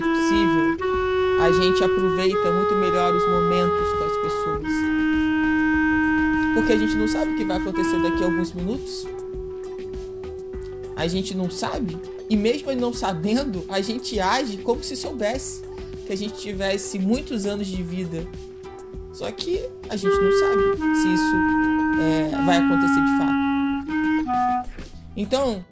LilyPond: \new Staff \with { instrumentName = "clarinet" } { \time 4/4 \tempo 4 = 78 e'4 fis'2 gis'4~ | gis'2 dis'2~ | dis'2 e'4 fis'4~ | fis'1~ |
fis'1~ | fis'1~ | fis'2 g'4 dis'4~ | dis'4 cis'2 dis'8 b8 | }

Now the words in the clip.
possível, a gente aproveita muito melhor os momentos com as pessoas. Porque a gente não sabe o que vai acontecer daqui a alguns minutos. A gente não sabe. E mesmo não sabendo, a gente age como se soubesse que a gente tivesse muitos anos de vida. Só que a gente não sabe se isso é, vai acontecer de fato. Então,